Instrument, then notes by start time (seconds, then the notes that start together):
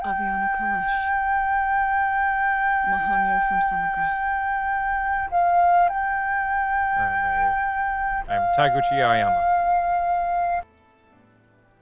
flute
0.00 G5
5.30 F5
5.88 G5
8.27 F5